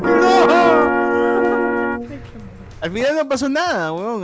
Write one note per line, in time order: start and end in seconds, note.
0.00 2.03 A#3
0.00 2.01 C#4
0.00 2.00 F4
0.00 2.02 A#4